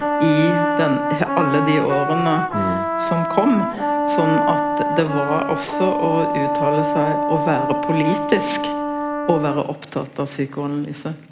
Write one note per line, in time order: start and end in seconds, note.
0.00 1.23 D4
1.26 1.89 C#4
1.89 2.51 F#4
2.51 3.77 E4
3.77 5.04 D4
5.04 5.68 C#4
5.70 9.60 D4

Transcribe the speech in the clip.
i den, alle de årene som kom. Sånn at det var også å uttale seg og være politisk og være opptatt av psykoanalyse.